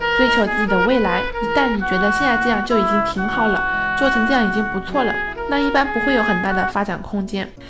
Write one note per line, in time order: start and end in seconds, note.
0.00 0.45 A#4
0.45 0.67 G#4
0.67 0.88 A#4
0.88 1.33 B4
1.33 1.77 A#4
1.80 2.69 F#4
2.69 3.13 E4
3.16 4.93 F#4
4.93 5.36 G#4
5.36 5.80 A#4
5.83 6.48 G#4
6.48 6.71 F#4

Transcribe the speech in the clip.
追求自己的未来，一旦你觉得现在这样就已已经挺好了，做成这样已经不错了，那一般不会有很大的发展空间。